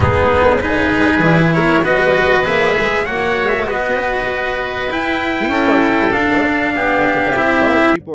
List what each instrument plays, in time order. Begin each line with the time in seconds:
0.00 double bass G#3, cello B3, oboe D#4, trumpet G#4
0.60 cello D#4, oboe G#4, trumpet B4
1.18 double bass E3, cello E4
1.53 oboe A#4, trumpet C#5
1.83 double bass B3, cello F#4, oboe B4, trumpet D#5
2.43 double bass A#3, cello G#4, trumpet E5
2.78 double bass G#3
3.05 double bass A#3, cello F#4, oboe C#5, trumpet F#5
3.48 trumpet E5
3.66 double bass B3, oboe B4, trumpet D#5
4.90 double bass E4, cello E4, trumpet G5
5.49 double bass C#4, oboe A4
6.10 cello D4, double bass D4, trumpet F5
6.75 double bass B3, oboe G4
7.35 double bass C4, cello E4, trumpet E5